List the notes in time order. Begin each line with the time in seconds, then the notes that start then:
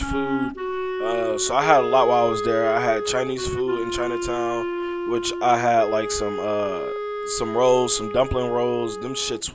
0.00 C#4
0.54 F#4
1.56 G#4
3.35 F#4
3.64 F4
5.76 G#4